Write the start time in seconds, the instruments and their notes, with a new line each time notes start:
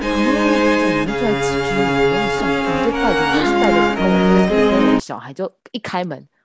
0.00 cello G#3, viola D#4, violin C5 G#5
1.05 cello C#3, viola C#4, violin G#4 F5
2.40 cello C#4
2.64 cello C4
2.89 cello A#3, violin A#4 F#5
3.39 cello G#3, violin F4 F5
3.94 cello F#3, violin A#4 D#5
4.48 cello G#3, viola C4, violin G#4
4.76 violin D#4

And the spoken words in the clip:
好说怎么会住在军军营？我说哦算了，然后就带着我的带着我跟我跟我跟我的小孩就一开门。